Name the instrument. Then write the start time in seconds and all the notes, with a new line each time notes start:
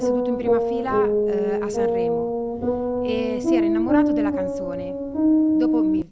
tuba
0.00 B3
0.44 A#3
0.90 G#3
1.74 A#3
2.61 B3
3.44 E4
3.88 D4
4.30 C#4
5.14 D#4